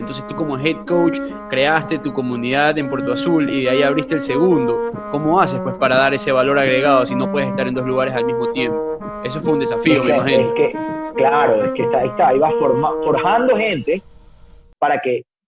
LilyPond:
\new Staff \with { instrumentName = "bassoon" } { \time 4/4 \tempo 4 = 140 gis2 cis'4 gis4~ | gis2~ gis8 cis'4.~ | cis'8 c'4 cis'8 b8 ais4 gis8~ | gis8 fis4 gis2 cis'8~ |
cis'8 g4. gis4 ais4 | dis4 gis4 ais4 c'4 | ais4 dis'4 ais4 c'8 ais8 | gis4 ais4 dis2 | }